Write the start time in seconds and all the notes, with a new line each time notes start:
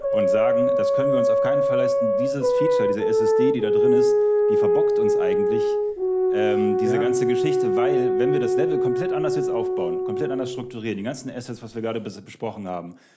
0.00 C#5
2.40 B4
2.98 A4
3.58 G#4
5.96 F#4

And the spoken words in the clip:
und sagen, das können wir uns auf keinen Fall leisten. Dieses Feature, diese SSD, die da drin ist, die verbockt uns eigentlich Ähm, diese Ja. ganze Geschichte, weil wenn wir das Level komplett anders jetzt aufbauen, komplett anders strukturieren, die ganzen Assets, was wir gerade besprochen haben,